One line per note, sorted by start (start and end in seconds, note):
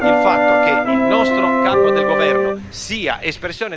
0.00 0.85 B3
0.00 0.85 D4
0.00 0.86 D5
0.00 0.85 F5
0.85 1.71 C4
0.85 1.28 E4
0.85 2.58 C5
0.85 1.71 E5
1.29 1.71 F4
1.71 2.57 G3
1.71 2.57 G4
1.71 2.58 D5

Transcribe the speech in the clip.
il fatto che il nostro capo del governo sia espressione